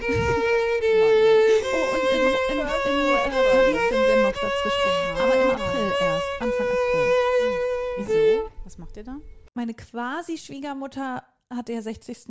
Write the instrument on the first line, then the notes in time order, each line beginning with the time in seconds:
violin
0.00 A#4
0.80 A4
1.61 C5
2.68 C#5
3.32 C5
3.73 A#4
3.91 C5
4.34 C#5
5.14 C5
5.57 C#5
6.40 B4
8.06 A4